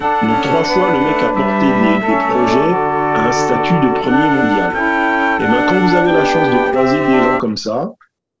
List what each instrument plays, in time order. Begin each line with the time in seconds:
0.00 cello D4, saxophone D4 A4, trumpet F#5
0.30 cello C#4
0.66 cello B3, saxophone B4
1.02 cello A3
1.33 cello G3, trumpet E5
2.00 cello A3, saxophone C#4 A4
2.36 trumpet D5
2.68 cello D3, saxophone F#4
4.02 cello D4, saxophone D4, trumpet F#5
4.73 cello C#4, saxophone E4, trumpet G5
5.38 saxophone D4, cello D4, trumpet F#5
6.05 cello B3, saxophone G4, trumpet G5
6.72 saxophone C4, cello C4, trumpet E5
7.08 saxophone D4